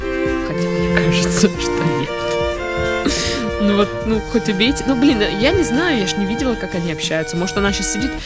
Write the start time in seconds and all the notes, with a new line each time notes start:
0.00 C4 E4 G4 C5
0.51 F3 F4 A4
1.52 A#2 D4 F4 A#4
2.03 A#3 F4 A#4 D5
2.55 A3 C5 F5
3.06 A#3 A#4 D5
3.60 A#2
4.10 D#3 D#4 G5
7.16 F#5
7.69 D#4